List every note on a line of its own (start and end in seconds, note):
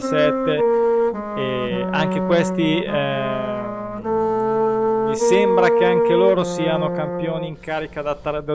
0.00 0.56 C4
0.56 1.12 A#3
1.12 1.69 G#3
1.69 2.84 F#3
2.86 4.01 G#3
4.02 5.18 A3
5.18 6.33 A#3
6.35 7.50 F3